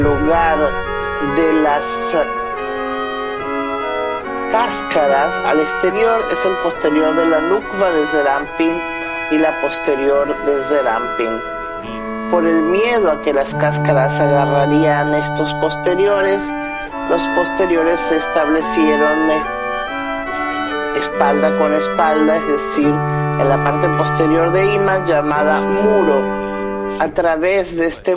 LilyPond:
<<
  \new Staff \with { instrumentName = "oboe" } { \time 4/4 \tempo 4 = 71 cis''2. dis''4 | e''4 fis''2 dis''4 | e''4 fis''4 gis''2 | e''2 cis''2 |
fis''2.~ fis''8 g''8 | a''4 g''4 a''4 g''4 | fis''4 e''2 d''4~ | d''2 b'2 | }
  \new Staff \with { instrumentName = "trumpet" } { \time 4/4 ais'4. b'8 cis''4 gis'4~ | gis'4 fis'8 gis'8 ais'4 b'4 | ais'4 b'2.~ | b'2 a'2~ |
a'1~ | a'4 d''4 cis''4 d''8 e''8~ | e''8 d''4. cis''4 a'4~ | a'2 g'2 | }
  \new Staff \with { instrumentName = "trombone" } { \time 4/4 fis'4 gis'4 fis'2 | e'8 dis'8 cis'4 fis'2 | e'4 fis'4 e'2~ | e'1 |
d'1 | e'4 d'8 e'8 fis'4. e'8 | fis'8 a'8 b'4 a'8 g'8 fis'4~ | fis'2 d'2 | }
  \new Staff \with { instrumentName = "double bass" } { \time 4/4 fis4. gis8 ais4 c'4 | cis'8 b8 ais8 gis8 fis4 b4 | cis'4 dis'4 e'2 | gis2 a2 |
d2. d'4 | cis'4 b4 a4 b8 cis'8 | d'4 g4 a4 d4~ | d2 g2 | }
>>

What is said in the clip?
lugar de las cáscaras al exterior es el posterior de la nukva de Zerampin y la posterior de Zerampin por el miedo a que las cáscaras agarrarían estos posteriores, los posteriores se establecieron espalda con espalda, es decir, en la parte posterior de Ima llamada muro. A través de este